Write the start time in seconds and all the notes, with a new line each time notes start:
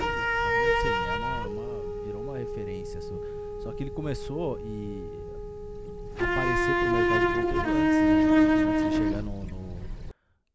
0.00 A#4
1.44 G#4
6.20 F4
7.64 D#4